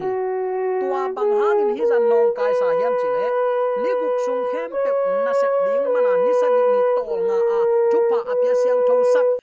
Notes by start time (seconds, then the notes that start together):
0.00 F#4
1.17 G#4
1.79 A#4
2.35 B4
4.71 C#5
5.85 B4
7.07 A#4
8.25 B4